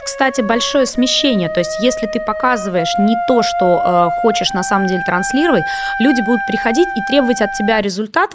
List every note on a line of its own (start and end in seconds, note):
0.00 0.90 C#5
0.92 2.71 D#5
2.71 4.45 F5
4.45 7.81 G5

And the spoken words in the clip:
кстати, большое смещение. То есть, если ты показываешь не то, что э, хочешь на самом деле транслировать, люди будут приходить и требовать от тебя результат